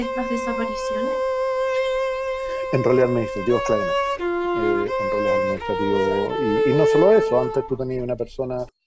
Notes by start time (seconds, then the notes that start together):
0.00 C5
3.49 C#5
4.18 F4
4.86 C5
5.59 A#4
6.29 A4